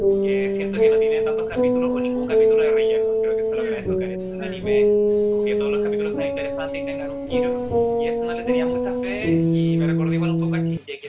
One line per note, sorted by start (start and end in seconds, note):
0.00 0.76 G3
0.76 1.53 A3
1.55 2.28 B3
2.28 3.82 A3
3.85 4.62 F#3
4.63 6.13 G#3
6.13 7.28 C#4
7.31 7.70 B3
7.70 8.45 A#3
8.45 9.22 B3
9.23 10.77 E3